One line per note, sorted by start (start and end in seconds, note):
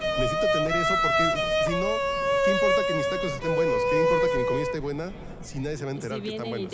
0.00 0.68 D#5
0.68 1.35 E5
1.35 1.68 D#5
1.68 3.39 C#5
3.41 4.77 B4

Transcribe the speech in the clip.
Necesito tener eso porque si no, ¿qué importa que mis tacos estén buenos? ¿Qué importa que mi comida esté buena si nadie se va a enterar que están buenos?